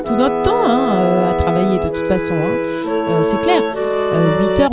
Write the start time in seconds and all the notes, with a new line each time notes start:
0.00 E3 B3 G#4 E5
1.89 E4 B4
2.82 A3 A4 C#5
3.72 F#4 D5
3.79 G#3
4.22 F#3